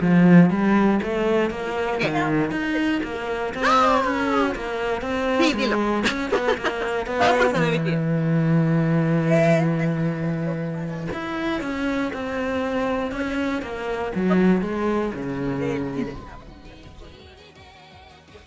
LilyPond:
\new Staff \with { instrumentName = "cello" } { \time 4/4 \tempo 4 = 119 f4 g4 a4 ais4 | dis4 dis'4 ais4 c'4 | cis'4 ais4 c'4 gis4 | cis'8 b8 ais4 b4 e4~ |
e1~ | e2 e'4 cis'4 | c'2 cis'4 ais4 | fis4 gis4 cis2 | }